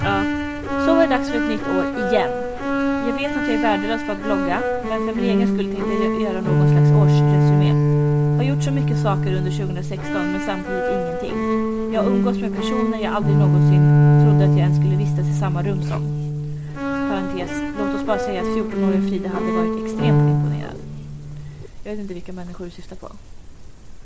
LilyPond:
\new Staff \with { instrumentName = "double bass" } { \time 4/4 \tempo 4 = 93 d'4 cis'4 d'8 cis'8 b4 | cis'4 d'4. cis'8 b8 a8 | g4 a4 d2~ | d2.~ d8 d'8~ |
d'8 b4 a4 g4 a8~ | a8 d2.~ d8~ | d2 cis'4 d'8 cis'8 | b8 a8 g4 a4 d4 | }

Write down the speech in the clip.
Ja. Så var det dags för ett nytt år igen. Jag vet att jag är värdelös på att blogga, men för min egen skull tänkte jag gö- göra någon slags årsresumé. Har gjort så mycket saker under 2016, men samtidigt ingenting. Jag har umgås med personer jag aldrig någonsin trodde att jag ens skulle vistas i samma rum som. Parentes, låt oss bara säga att 14-åriga Frida hade varit extremt imponerad. Jag vet inte vilka människor du syftar på.